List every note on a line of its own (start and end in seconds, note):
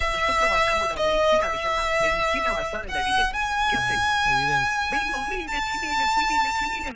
0.00 0.95 E5
0.96 1.41 D#5
1.41 2.84 E5
2.88 3.33 F#5
3.33 5.47 G#5
5.47 6.90 A5